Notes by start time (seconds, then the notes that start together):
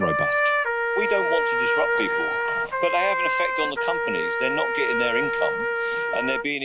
0.00 D5
0.64 A#4
2.71 C5
3.76 A#4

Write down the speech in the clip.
robust. We don't want to disrupt people, but they have an effect on the companies. They're not getting their income and they're being